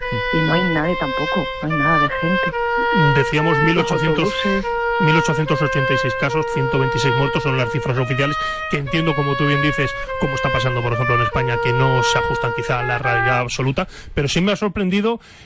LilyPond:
\new Staff \with { instrumentName = "oboe" } { \time 4/4 \tempo 4 = 143 b'2 c''2 | d''4 c''4 ais'2 | a'4 ais'4 c''4 ais'4~ | ais'4 c''2 ais'4~ |
ais'2. dis''4~ | dis''4 cis''2. | c''2 d''4 ais'4~ | ais'2~ ais'8 gis'8 g'4 | }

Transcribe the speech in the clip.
Mm. Y no hay nadie tampoco. No hay nada de gente. Decíamos Los 1800, autobuses. 1886 casos, 126 muertos son las cifras oficiales, que entiendo, como tú bien dices, como está pasando, por ejemplo, en España, que no se ajustan quizá a la realidad absoluta, pero sí me ha sorprendido